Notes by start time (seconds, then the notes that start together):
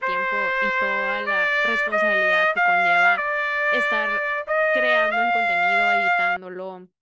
0.01 C5
1.26 D5
1.91 D#5
2.56 F5
3.17 D5
4.47 D#5
5.11 F5